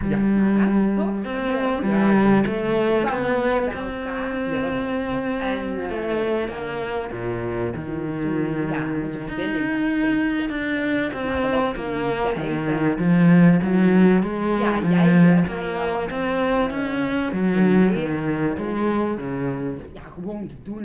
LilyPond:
\new Staff \with { instrumentName = "cello" } { \time 4/4 \tempo 4 = 97 g2 c'4 g4 | a4 b4 c'2~ | c'4. a4 ais4 ais,8~ | ais,8 dis2~ dis8 dis'4~ |
dis'4 d'4 c'4 ais4 | dis4 f4 fis4 gis4 | f4 ais4 c'4 cis'4 | fis4 dis4 gis4 cis4 | }